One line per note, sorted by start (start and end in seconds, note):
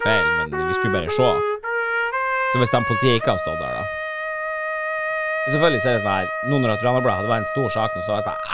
0.00 0.49 A#4
0.52 1.05 F#4
1.07 1.60 G#4
1.63 2.12 A#4
2.12 2.65 C5
2.65 3.18 C#5
3.19 8.50 D#5